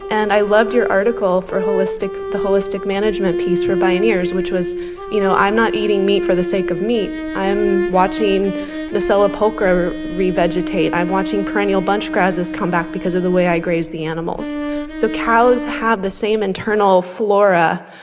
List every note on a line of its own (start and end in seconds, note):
0.00 1.46 G4
1.48 1.97 A4
2.00 2.99 G4
2.99 4.97 F4
4.97 5.46 G4
5.48 6.93 F4
6.93 7.42 D#4
7.43 7.92 F4
7.92 8.42 D#4
8.44 8.68 D4
8.68 8.90 D#4
8.90 9.15 F4
9.16 9.39 D4
9.39 14.35 D#4
14.39 14.88 D4
14.88 15.37 D#4
15.40 15.90 D4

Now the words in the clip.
And I loved your article for holistic, the holistic management piece for Bioneers, which was, you know, I'm not eating meat for the sake of meat. I'm watching Nassella pulchra revegetate. I'm watching perennial bunch grasses come back because of the way I graze the animals. So cows have the same internal flora.